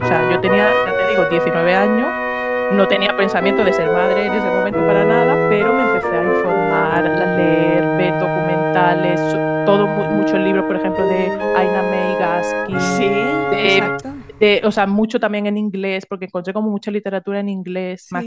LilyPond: <<
  \new Staff \with { instrumentName = "trumpet" } { \time 4/4 \tempo 4 = 137 b'4 dis''4 fis''4 dis''4~ | dis''2.~ dis''8. e''16~ | e''8. fis''2 e''4~ e''16~ | e''8. f''4 d''4 f''4 g''16~ |
g''1~ | g''1~ | g''4 ais''4 gis''2~ | gis''4 f''2. | }
  \new Staff \with { instrumentName = "horn" } { \time 4/4 fis'4 b'4 cis''4 b'4~ | b'2.~ b'16 a'8 g'16~ | g'8. c''4 b'4 gis'4~ gis'16~ | gis'8. a'4 f'4 ais'4~ ais'16~ |
ais'1~ | ais'1~ | ais'2 c''2~ | c''4 gis'2. | }
  \new Staff \with { instrumentName = "trombone" } { \time 4/4 dis'4 fis'2.~ | fis'2.~ fis'8. e'16~ | e'4.~ e'16 dis'4 b4~ b16~ | b8. c'4 ais8 c'8 d'4 dis'16~ |
dis'1~ | dis'1~ | dis'1~ | dis'4 cis'2. | }
  \new Staff \with { instrumentName = "tuba" } { \time 4/4 b,4 b4 ais4 b4~ | b2.~ b8. c'16~ | c'16 b8 a4 b4 e4~ e16~ | e8. a4 ais8 a8 g4 dis16~ |
dis16 f8 dis2.~ dis16~ | dis2. dis'4~ | dis'4 g4 gis2~ | gis4 cis2. | }
>>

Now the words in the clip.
O sea, yo tenía, ya te digo, 19 años, no tenía pensamiento de ser madre en ese momento para nada, pero me empecé a informar, a leer, ver documentales, todo muchos libros, por ejemplo, de Aina May Gaskin. Sí, exacto. De, o sea, mucho también en inglés, porque encontré como mucha literatura en inglés, más